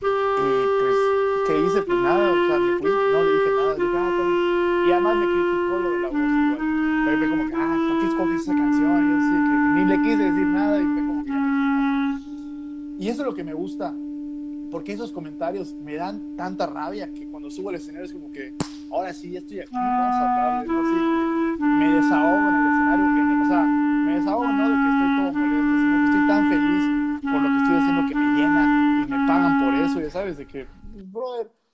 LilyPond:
\new Staff \with { instrumentName = "clarinet" } { \time 4/4 \tempo 4 = 64 g'2 f'4 g'4 | f'2~ f'8 d'8 dis'4 | e'4 d'2. | cis'4 d'2.~ |
d'1~ | d'4 b4 e'4 d'4~ | d'2 cis'4 d'4~ | d'4 cis'4 d'4 cis'4 | }